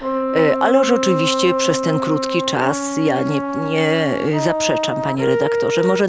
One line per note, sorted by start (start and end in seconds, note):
0.00 2.57 C4
2.61 4.32 C#4
4.32 5.17 D#4
5.18 6.02 A#4